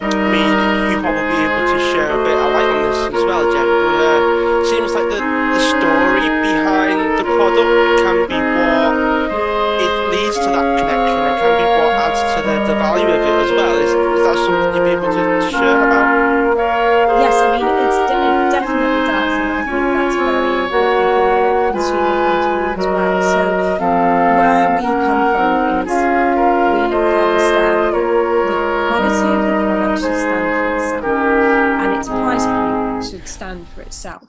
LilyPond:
<<
  \new Staff \with { instrumentName = "flute" } { \time 4/4 \tempo 4 = 58 dis''4 c''4 dis''4 cis''4~ | cis''4 c''4 ais'4 cis''4 | dis''2 f''2 | dis''4 cis''4 c''4 ais'4 |
f''4 fis''4 gis''2 | fis''4 gis''4 dis''4 f''4 | fis''4 f''4 dis''4 cis''4 | dis''4 c''4 ais'4 gis'4 | }
  \new Staff \with { instrumentName = "oboe" } { \time 4/4 ais'4 gis'4 c''4 ais'4~ | ais'4 gis'4. g'16 a'16 ais'4 | gis'8 ais'8 c''4 cis''2~ | cis''8 c''4 ais'4 a'8 f'4 |
cis''8 c''8 ais'4 c''4 cis''4~ | cis''4 b'4 ais'4 a'4 | ais'4 gis'8 ais'8 c''4 ais'4~ | ais'4 gis'4 g'4 dis'4 | }
  \new Staff \with { instrumentName = "clarinet" } { \time 4/4 dis'4. f'8 fis'4 f'4~ | f'4 dis'2 f'4 | dis'4 gis'2 ais'4~ | ais'8 f'2 dis'8 cis'4 |
ais'8 gis'8 g'8 f'8 dis'4 f'4 | fis'4 f'4 fis'4 c'4 | cis'8 dis'8 f'2. | dis'2 cis'4 c'4 | }
  \new Staff \with { instrumentName = "bassoon" } { \time 4/4 g4 gis4 a4 ais4~ | ais4 c'8 cis'8 dis'4 ais4 | c'4 gis4 cis'8 c'8 ais8 gis8 | g8 a8 ais4 f4 ais4~ |
ais4 dis'8 cis'8 c'8 gis8 cis'8 c'8 | ais4 gis4 fis4 f4 | ais8 c'8 cis'4 a4 ais8 gis8 | g4 gis4 dis4 gis,4 | }
>>